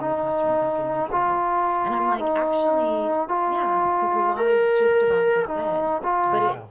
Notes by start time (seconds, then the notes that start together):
0.00 D#4
1.11 F4
2.19 D#4
3.28 F4
4.36 A#4
5.47 D#4
6.03 F4